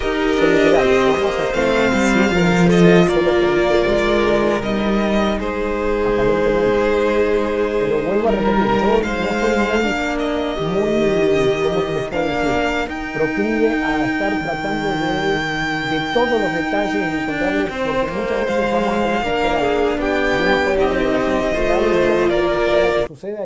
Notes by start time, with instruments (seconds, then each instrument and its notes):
0.00 cello D#4, viola G4, violin A#4 D#5
0.37 cello D4
0.75 cello C4, violin C5
1.17 cello A#3
1.53 cello A3, viola C4, violin F5
1.93 cello G3
2.30 cello F3, viola F4, violin A#4
2.67 violin A4 D#5
3.07 cello A#3, violin A#4 D5
3.86 cello G#3
4.61 cello G3, viola D#4, violin D#5
5.38 cello G#3, violin G#4 C5
8.23 cello G3, violin A#4
9.02 cello G#3, violin C5 F5
9.80 cello A#3, viola D4, violin A#4
10.18 violin D#5
10.56 cello D#3, viola G4
12.12 cello A#3, viola D4, violin F5
12.87 cello D#4, viola D#4, violin G5
14.40 cello D#3
16.14 cello D#4
17.29 cello D4
17.69 cello C4, violin C5
18.08 cello A#3
18.46 cello G#3, violin F5
19.21 cello A#3, viola D4, violin A#4
19.61 violin G#4
19.97 cello B3, violin G4 G5
20.75 cello C4, viola D#4, violin D#5
21.53 cello A3, viola F4, violin C5
22.29 cello A#3, violin A#4 D5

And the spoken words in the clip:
son literales. ¿Vamos a estar entonces sin organización solamente por esos tres días y medio? aparentemente. Pero vuelvo a repetir, yo no soy muy, muy, ¿cómo les puedo decir? Proclive a estar tratando de, de todos los detalles, encontrarle, porque muchas veces vamos a tener que esperar. Dios nos puede dar revelaciones generales y vamos a tener que esperar a que suceda